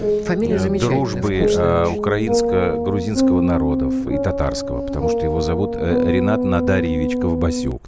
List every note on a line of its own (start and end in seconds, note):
0.00 0.45 G#3
0.47 1.37 F#3
1.37 2.26 G#3
2.26 3.14 A#3
3.14 4.05 C4
4.09 5.00 C#4
5.00 5.89 A#3
5.89 7.71 B3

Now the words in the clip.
Фамилия э, дружбы э, украинско-грузинского народов и татарского, потому что его зовут э, Ренат Надарьевич Ковбасюк.